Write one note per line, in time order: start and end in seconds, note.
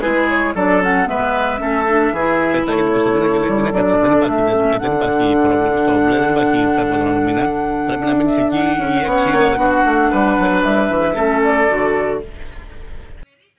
0.00 0.54 G#3
0.00 0.54 E4
0.00 0.53 G#4
0.00 0.27 B4
0.28 0.55 C#5
0.54 1.07 F#3
0.54 0.81 D4
0.54 1.08 A4
0.54 0.82 D5
0.81 1.05 C#4
0.81 1.08 F#5
1.05 1.60 G#3
1.05 1.57 B3
1.05 1.60 B4
1.05 2.67 E5
1.57 2.12 A3
1.57 1.84 C#4
1.57 2.13 A4
1.88 2.14 D4
2.12 2.65 E3
2.12 3.72 E4
2.12 2.66 G#4
2.66 3.46 A3
2.66 9.03 A4
2.66 3.72 C#5
3.48 3.72 G3
3.72 3.98 F#3
3.72 4.51 D4
3.72 4.25 D5
4.00 4.25 D3
4.25 4.78 A3
4.25 4.78 E5
4.51 4.77 C#4
4.78 7.98 D3
4.78 9.01 D4
4.78 8.24 F#5
7.98 8.77 D4
8.24 8.49 E5
8.49 10.62 F#5
8.77 9.04 C#4
9.01 9.31 B3
9.01 9.54 C#4
9.01 9.57 C#5
9.31 9.56 A#3
9.56 9.83 B3
9.56 11.15 D4
9.56 10.10 F#4
9.85 10.11 A3
10.10 10.37 G3
10.10 11.14 B4
10.37 10.64 F#3
10.62 10.89 G3
10.62 11.42 E5
10.89 11.15 E3
11.14 11.68 A3
11.14 11.67 C#4
11.14 12.20 A4
11.43 12.22 D5
11.67 12.23 D3
11.67 12.20 F#4